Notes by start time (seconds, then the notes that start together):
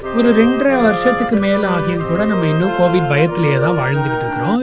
0.00 C3 G4 C5 D#5
0.66 F3 G#4 D5 F5
1.29 G3 G4 B4 D5
1.96 C4 C5 D#5
2.30 A#3
2.59 A3 F4 F5
3.26 A#3 A#4 D5
3.88 D#3 D#4 G5
4.25 D4